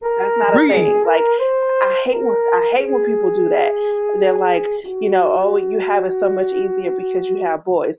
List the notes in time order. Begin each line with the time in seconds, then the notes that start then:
0.01 A#4
0.70 G#4
1.04 A#4
1.38 C5
2.10 A#4
2.76 G#4
4.84 F#4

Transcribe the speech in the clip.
That's not a thing. Like I hate when I hate when people do that. They're like, you know, oh, you have it so much easier because you have boys.